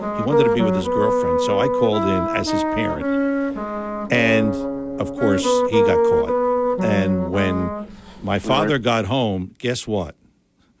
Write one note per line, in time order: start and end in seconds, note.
0.00 0.27 G#3
0.29 0.57 A#3
0.57 0.83 F#3
0.83 1.90 B3
1.90 2.44 E4
2.45 2.98 D#4
2.98 3.52 C#4
3.55 4.08 G#3
4.08 5.16 C#3
5.16 5.41 C#4
5.41 5.68 B3
5.71 6.25 A#3
6.25 6.77 B3
6.77 7.31 F#3
7.31 7.86 G#3